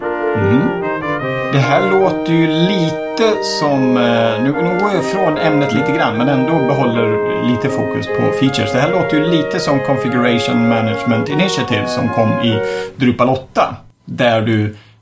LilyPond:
<<
  \new Staff \with { instrumentName = "trumpet" } { \time 4/4 \tempo 4 = 149 ais'2 c''8 d''8 dis''4 | f''4 g''2.~ | g''16 ais''4 gis''2 f''8.~ | f''16 dis''4 f''2 g''8.~ |
g''4~ g''16 c''4.~ c''16 dis''4~ | dis''4 f''2 dis''4~ | dis''4 f''2. | ais''4 gis''2 fis''4 | }
  \new Staff \with { instrumentName = "horn" } { \time 4/4 f'4 g'4. b'8 c''4 | ais'1~ | ais'4~ ais'16 c''2 ais'8 gis'16~ | gis'16 g'4 c''4 ais'4.~ ais'16~ |
ais'4~ ais'16 gis'2~ gis'8. | c''4 cis''2. | c''4 cis''2~ cis''8 b'8 | ais'4 dis''4 cis''2 | }
  \new Staff \with { instrumentName = "trombone" } { \time 4/4 d'2 dis'8 f'8 g'4 | f'4 dis'2.~ | dis'2.~ dis'16 d'8.~ | d'16 dis'2 d'4 dis'8.~ |
dis'1 | gis'2 ais'2 | gis'2. cis'4 | fis'2 f'4 ais'4 | }
  \new Staff \with { instrumentName = "tuba" } { \time 4/4 ais8 a8 g8 f8 dis8 d8 c8 c'8 | d'4 dis'2.~ | dis'16 g4 gis2 ais8.~ | ais16 c'8 ais8 gis4 ais4 dis8.~ |
dis16 g4 gis4.~ gis16 c'4 | gis4 cis'8 c'8 ais8 gis8 fis4 | gis4 cis4 cis'8 b8 ais8 gis8 | fis4 b4 cis'4 fis4 | }
>>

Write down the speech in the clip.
Mm. Det här låter ju lite som, eh, nu, nu går jag ifrån ämnet lite grann men ändå behåller lite fokus på features. Det här låter ju lite som Configuration Management Initiative som kom i Drupal 8. Där du